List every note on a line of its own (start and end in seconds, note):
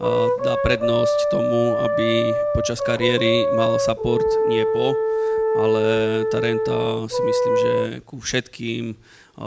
0.00 0.38 B4
0.38 0.78 C#5
0.80 2.77 D5
2.77 2.97 C#5
2.99 3.16 B4
3.16 3.95 C#5
3.97 7.11 A4
7.11 7.89 B4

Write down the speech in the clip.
dá prednosť tomu, aby počas kariéry mal support nie po, ale tá renta si myslím, že ku všetkým